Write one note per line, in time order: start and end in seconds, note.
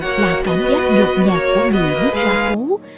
0.00 0.44 A#3
0.00 2.11 F#4
0.00 0.43 C#5
0.00 0.42 F#5
0.45 1.28 B3
0.45 1.29 B4
0.45 1.28 D#5
1.28 1.71 A#3
1.28 1.70 C#5
1.28 1.71 C#5
1.72 1.93 B3
1.72 2.54 B4
1.72 2.14 D#5
1.93 2.12 A#3
2.11 2.54 G#3
2.11 2.54 G#4
2.11 2.54 F5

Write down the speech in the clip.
là cảm giác nhột nhạt của người bước ra phố